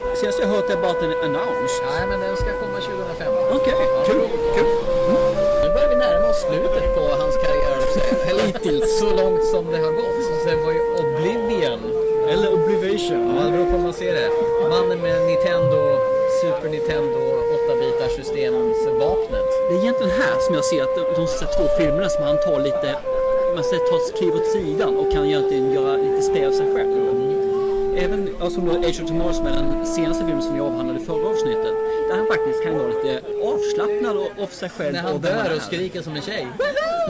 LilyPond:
\new Staff \with { instrumentName = "horn" } { \time 4/4 \tempo 4 = 56 b'2. c''4 | ais'8 c''8 d''4 c''2 | a'4 ais'2 a'4 | f'4 ais'4 c''4. ais'8~ |
ais'4 a'4 c''2 | d''4. c''8 b'8 a'8 g'4~ | g'2~ g'8 f'8 e'4~ | e'4 a'2 gis'4 | }